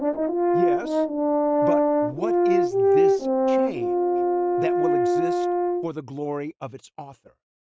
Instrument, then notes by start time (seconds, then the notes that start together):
horn
0.00 D4
0.15 D#4
0.28 F4
0.82 D#4
1.07 D4
2.16 F4
2.70 G4
3.19 C4
3.74 F4